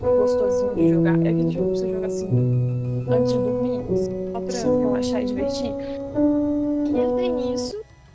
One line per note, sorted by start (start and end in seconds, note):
0.02 0.76 B3
0.76 1.53 E3
1.56 2.30 F#3
2.30 3.07 B2
3.07 3.84 B3
3.88 4.63 F#3
4.63 5.37 B3
5.37 6.14 C#4
6.14 6.91 D4
6.93 7.70 B3